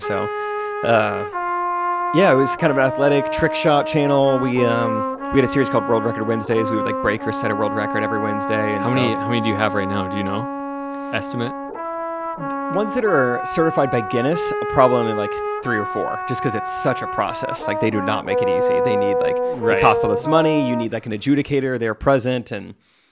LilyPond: \new Staff \with { instrumentName = "trombone" } { \time 4/4 \tempo 4 = 92 gis'2 f'2 | dis'2~ dis'8 cis'8 c'4 | cis'2 c'4 cis'4~ | cis'1~ |
cis'2 e'4 cis'4 | fis'2 gis'2 | fis'2~ fis'8 e'8 dis'8 cis'8 | b2 ais4 dis'4 | }